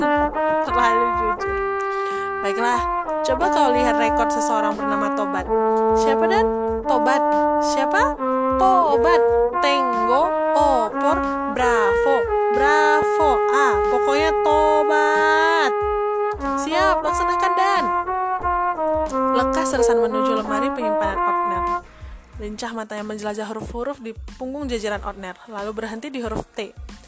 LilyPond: \new Staff \with { instrumentName = "trombone" } { \time 4/4 \tempo 4 = 88 d'8 dis'8 f'4 g'2 | f'8 dis'8 d'2 cis'4 | a2 d'2 | c'4 ais4 f'4 dis'4 |
cis'4 ais'4 gis'2~ | gis'1 | cis'8 dis'8 f'4. fis'8 f'8 dis'8 | c'4 ais8 c'8 cis'8 dis'8 f'4 | }